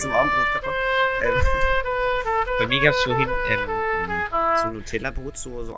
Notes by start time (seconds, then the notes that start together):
0.00 D5
0.62 C5
1.24 B4
1.43 C5
1.84 B4
2.24 A4
2.46 B4
2.69 C#5
2.87 B4
3.09 A4
3.26 B4
3.67 A4
4.08 G#4
4.31 E4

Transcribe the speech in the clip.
zum ja. Abendbrot, Kappa? Ähm, bei mir gab's vorhin ähm, Mhm. so Nutella-Brot, so, so,